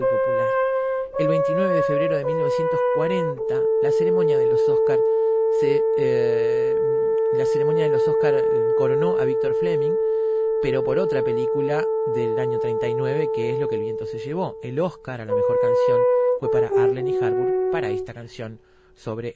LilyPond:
\new Staff \with { instrumentName = "horn" } { \time 4/4 \tempo 4 = 106 c''2 cis''2 | b'2 a'2~ | a'1~ | a'1~ |
a'1~ | a'1~ | a'2. b'4~ | b'4 a'8 g'8 fis'2 | }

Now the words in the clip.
y popular. El 29 de febrero de 1940, la ceremonia de los Oscar se, eh, la ceremonia de los Oscar eh, coronó a Victor Fleming, pero por otra película del año 39, que es lo que el viento se llevó. El Oscar a la mejor canción fue para Arlen y Harburg para esta canción sobre